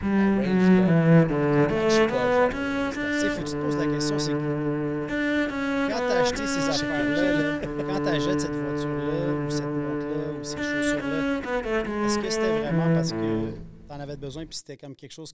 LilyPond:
\new Staff \with { instrumentName = "cello" } { \time 4/4 \tempo 4 = 142 g4 fis4 e4 d4 | a4 b4 cis'4 d'4 | d1 | d'4 cis'4 b4 cis'4 |
d'2 d2~ | d1~ | d4 d'4 cis'4 b8 a8 | gis4 a4 e4 a,4 | }